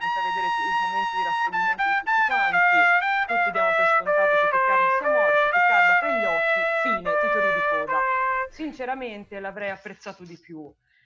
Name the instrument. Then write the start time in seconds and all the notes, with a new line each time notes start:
trumpet
0.00 A#5
1.52 A5
1.77 G5
2.06 A5
2.30 G5
2.52 F5
3.01 G5
3.28 F5
3.54 E5
4.06 D5
4.52 C5
5.03 D5
5.52 F5
6.02 E5
7.05 D5
7.87 C5